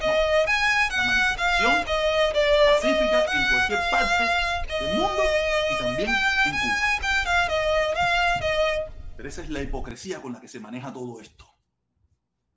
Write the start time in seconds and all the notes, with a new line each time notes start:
0.00 D#5
0.46 G#5
0.89 F#5
1.37 F5
1.86 D#5
2.33 D5
2.81 D#5
3.27 F#5
3.69 F5
4.69 D#5
6.06 G5
6.52 G#5
7.02 G5
7.25 F5
7.48 D#5
7.95 F5
8.40 D#5